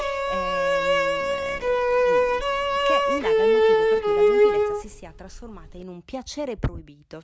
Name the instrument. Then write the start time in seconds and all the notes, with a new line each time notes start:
violin
0.00 C#5
1.61 B4
2.40 C#5
3.23 A4
4.01 G#4